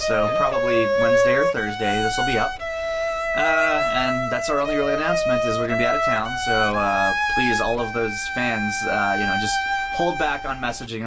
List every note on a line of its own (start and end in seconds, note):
0.00 0.52 D#5
0.52 1.55 C#5
1.55 2.59 F#5
2.59 4.64 E5
4.64 5.68 D#5
5.69 6.21 E5
6.24 6.73 F#5
6.73 7.76 G#5
7.77 10.86 G5